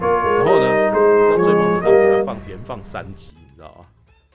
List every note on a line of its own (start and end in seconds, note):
0.00 0.23 A#3
0.00 0.45 F4
0.00 0.92 A#4
0.00 0.46 C#5
0.24 0.46 G#3
0.46 0.92 G3
0.46 1.38 D#4
0.46 0.91 D#5
0.92 1.35 G#3
0.92 1.83 G#4
0.92 1.37 C5
1.35 1.80 F3
1.35 1.81 G#3
1.35 1.81 C#5
1.81 2.30 G3
1.81 2.27 A#3
1.81 2.29 G4
1.81 2.26 D#5